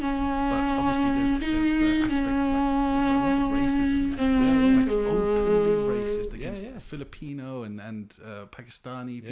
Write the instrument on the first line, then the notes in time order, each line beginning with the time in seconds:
viola
0.00 C#4
1.40 D#4
2.09 C#4
4.17 C4
4.87 G#3